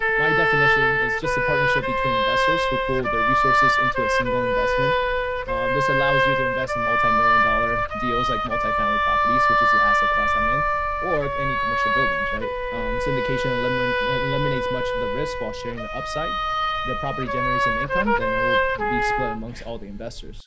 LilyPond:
\new Staff \with { instrumentName = "oboe" } { \time 4/4 \tempo 4 = 99 a'2 b'4 c''4~ | c''4 d''4. c''8 b'4~ | b'4 c''2 d''4~ | d''4 dis''4 d''2~ |
d''2~ d''8 cis''4.~ | cis''8 b'2.~ b'8~ | b'2 dis''2~ | dis''8 cis''4 c''16 ais'16 c''4 gis'4 | }